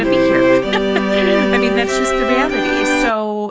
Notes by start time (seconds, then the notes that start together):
0.00 C3 E4 G4 C5
0.62 G3 B3 D5
1.86 C4 E5
2.49 B3 D4 G5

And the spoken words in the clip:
to be here. I mean, that's just the reality. So,